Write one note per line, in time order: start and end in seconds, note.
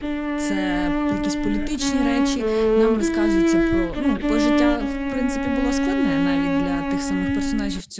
0.01 1.79 D4
1.79 2.39 C#4
2.39 2.99 A3
3.00 3.90 E4
3.94 4.01 D4
4.01 4.16 C#4
4.22 4.78 D4
4.78 7.78 C#4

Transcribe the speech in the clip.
Це якісь політичні речі. Нам розказується про ну, бо життя, в принципі, було складне навіть для тих самих персонажів